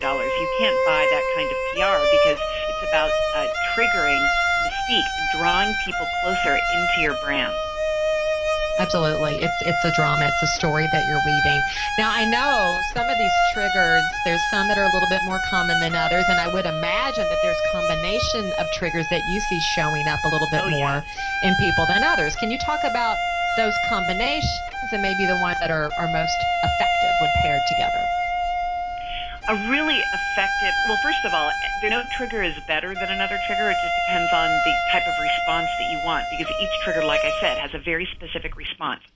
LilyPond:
\new Staff \with { instrumentName = "violin" } { \time 4/4 \tempo 4 = 51 c''4. d''8 dis''4 f''4 | g''4 f''4 dis''2 | f''4 g''4 gis''4 f''8 fis''8 | gis''4 fis''8 f''8 dis''2 |
gis''2 g''4 f''4~ | f''4 g''4 f''2~ | f''4 g''2. | f''2. dis''4 | }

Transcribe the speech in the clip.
dollars. You can't buy that kind of PR because it's about uh, triggering mystique and drawing people closer into your brand. Absolutely. It's it's a drama. It's a story that you're weaving. Now I know some of these triggers, there's some that are a little bit more common than others, and I would imagine that there's combination of triggers that you see showing up a little bit oh, more yeah. in people than others. Can you talk about those combinations and maybe the ones that are, are most effective when paired together? A really effective well first of all no trigger is better than another trigger. It just depends on the type of response that you want because each trigger like i said has a very specific response.